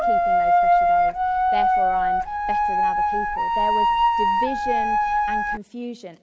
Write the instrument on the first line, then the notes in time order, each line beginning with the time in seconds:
flute
0.00 F5
1.12 F#5
2.25 G#5
3.35 A#5
4.45 G#5